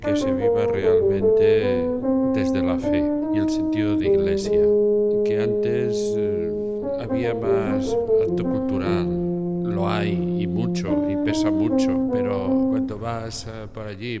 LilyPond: \new Staff \with { instrumentName = "tuba" } { \time 4/4 \tempo 4 = 149 d'8 c'8 ais4 a8 g8 a4 | b4 c'2 d'4 | dis'2 g4 gis4~ | gis1~ |
gis4 cis'8 c'8 ais8 g8 c'8 ais8 | a8 f8 c'4 f2~ | f2. d'4 | dis'4 c'4 b4 c'4 | }